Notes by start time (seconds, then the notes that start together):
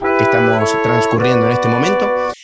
0.00 E4 G4 B4
0.58 A4 C#5
1.15 B3 F#4 B4 D5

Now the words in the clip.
que estamos transcurriendo en este momento.